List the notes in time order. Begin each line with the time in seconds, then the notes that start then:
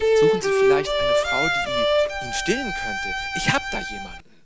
0.00 A4
0.42 G4
0.85 D5
1.24 F5
1.65 D5
2.09 G5